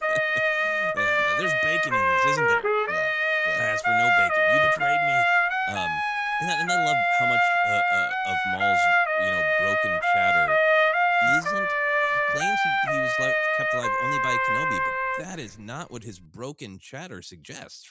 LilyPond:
\new Staff \with { instrumentName = "trumpet" } { \time 4/4 \tempo 4 = 126 dis''2 d''4 dis''4 | c''4 ais'8 gis'8 dis''2 | f''4 dis''4 f''4. fis''8 | gis''2 f''2~ |
f''4 fis''4 f''4 dis''4~ | dis''4 f''4 dis''4 f''4 | d''2 g''4 dis''4~ | dis''4 c''2. | }